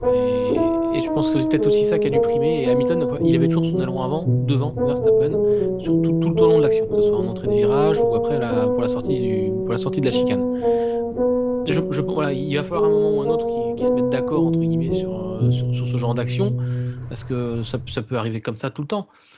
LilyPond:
\new Staff \with { instrumentName = "tuba" } { \time 4/4 \tempo 4 = 113 b4 e'4 dis'4 gis4 | ais4 b4 e4 fis4 | b,4 b8 a8 gis8 fis8 e4 | a4 gis8 fis8 gis4 ais4 |
b4 fis2 b4 | ais4 b4 fis2 | gis4 ais4 b4 e4 | fis4 b,2. | }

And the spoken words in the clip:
Et, je pense que c'est peut-être aussi ça qui a dû primer. Et Hamilton, il avait toujours son aileron avant, devant Verstappen, sur tout, tout le long de l'action, que ce soit en entrée de virage ou après pour, la sortie de la chicane. Il va falloir un moment ou un autre qui, qui se mettent d'accord, entre guillemets, sur, euh, sur, sur, ce genre d'action, parce que ça, peut arriver comme ça tout le temps.